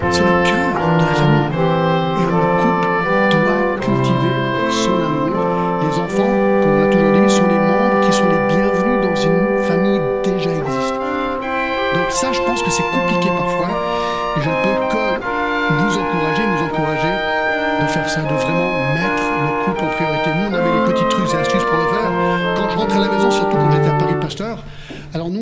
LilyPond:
<<
  \new Staff \with { instrumentName = "oboe" } { \time 4/4 \tempo 4 = 79 a'4 ais'4 c''4 d''4~ | d''4 c''2 d''4~ | d''1~ | d''2 e''8 f''8 g''4 |
a''2 ais''4 gis''8 g''8 | f''4 gis''4 g''2 | gis''2 g''4 f''8 dis''8 | d''4 c''4 ais'4 a'4 | }
  \new Staff \with { instrumentName = "saxophone" } { \time 4/4 f'2 g'4 a'4 | g'8 f'8 e'2 a'4 | g'1~ | g'2. c''4~ |
c''8 ais'8 c''4 d''4 c''4 | ais'1 | c''4 ais'2 c''4~ | c''8 ais'4 a'4 g'4 fis'8 | }
  \new Staff \with { instrumentName = "trombone" } { \time 4/4 c'4 d'4 c'2 | b4 g4 c'2 | b1~ | b2 c'4. g'8 |
f'2. dis'4 | f'2 dis'2~ | dis'4 f'4 dis'4 c'4 | f'4. dis'8 d'2 | }
  \new Staff \with { instrumentName = "double bass" } { \time 4/4 f4 e8 d8 e4 f4 | g4 c4 a4 f4 | g1~ | g2 c'8 d'8 e'4 |
f'4 f4 ais4 c'4 | d'2 dis'4 d'4 | c'4 d'4 dis'4 a4 | ais4 f4 g4 d4 | }
>>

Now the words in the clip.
c'est le cœur de la famille. Et le couple doit cultiver son amour. Les enfants, comme on l'a toujours dit, sont les membres qui sont les bienvenus dans une famille déjà existante. Donc ça, je pense que c'est compliqué parfois, et je ne peux que vous encourager, nous encourager de faire ça, de vraiment mettre le couple en priorité. Nous, on avait des petits trucs et astuces pour le faire. Quand je rentre à la maison, surtout quand j'étais à Paris Pasteur, alors nous,